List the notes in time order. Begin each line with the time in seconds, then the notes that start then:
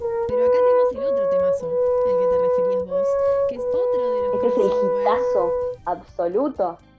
0.00 A#4
0.28 B4
0.94 C#5
1.59 B4
2.88 C#5
3.55 B4